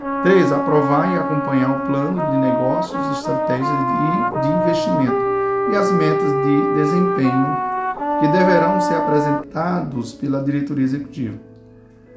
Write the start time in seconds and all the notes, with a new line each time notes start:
0.00 C#4
2.16 D#4
2.91 C#4
3.23 D#4
3.59 F4
4.34 D#4
5.06 G4
7.23 F#4
7.98 D4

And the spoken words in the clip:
13. Aprovar e acompanhar o plano de negócios, estratégias de, de investimento e as metas de desempenho que deverão ser apresentados pela diretoria executiva.